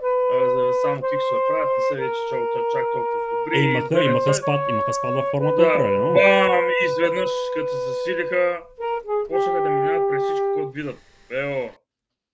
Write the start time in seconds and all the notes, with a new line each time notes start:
0.00 B4
1.01 C5
1.96 A#4
3.91 C5
4.39 C#5
5.37 B4
8.78 A#4
9.02 G#4
9.28 G4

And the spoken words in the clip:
а, за само киксове правят, не са вече чак, чак толкова с добри. Е, имаха, имаха, спад, имаха спад във формата, Да, определено. бам, и изведнъж, като се засилиха, почнаха да минават през всичко, което видят. Ео,